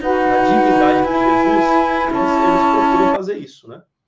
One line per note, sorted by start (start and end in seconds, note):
0.00 1.03 D#4
0.00 1.06 F#4
0.00 2.12 B4
0.00 1.04 F#5
1.03 2.08 E4
1.03 3.16 E4
1.03 2.09 G#5
2.10 3.15 C#4
2.10 3.16 C#5
2.10 3.16 A5